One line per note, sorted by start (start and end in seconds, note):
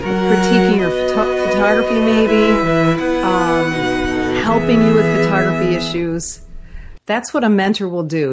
0.00 0.77 F#3
0.00 2.24 F#4
0.00 0.74 A#4
0.00 0.78 F#5
0.77 1.88 B3
0.77 4.08 B4
0.77 2.26 D#5
1.88 2.25 A3
2.25 2.62 G#3
2.25 3.71 E4
2.25 2.97 E5
2.62 2.98 E3
2.97 3.71 B3
2.97 4.45 F#5
3.71 4.45 B2
3.71 4.45 D#4
4.08 4.45 A4
4.45 5.93 E3
4.45 5.98 B3
4.45 5.93 G#4
4.45 5.97 E5